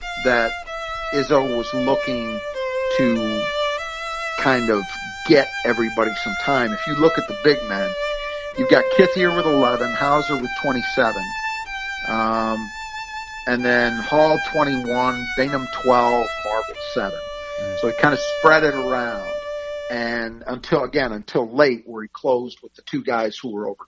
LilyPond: \new Staff \with { instrumentName = "violin" } { \time 4/4 \tempo 4 = 95 f''4 e''4 d''2 | c''4 d''4 e''4. g''8~ | g''4. f''4 e''4 d''8~ | d''4. c''4 d''4 e''8 |
f''8 g''4 a''4 g''4 a''8~ | a''4. g''2 fis''8~ | fis''8 e''2 d''4.~ | d''1 | }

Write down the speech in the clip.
that Izzo was looking to kind of get everybody some time. If you look at the big men, you've got Kithier with 11, Hauser with 27, um, and then Hall 21, Bingham 12, Marble 7. Mm-hmm. So he kind of spread it around and until again, until late where he closed with the two guys who were over